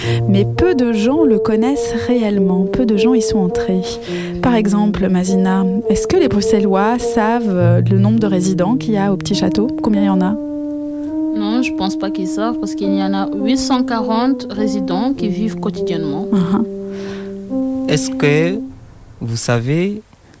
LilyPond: \new Staff \with { instrumentName = "tuba" } { \time 4/4 \tempo 4 = 103 ais,4 ais4 a4 ais4 | g4 a4 ais4 f4~ | f4 ais4 a8 g8 a4 | ais4 ais,4 dis2 |
dis'4 d'2 dis'4~ | dis'2 d'4 c'4 | b4 c'4 f4 g4~ | g2 c'2 | }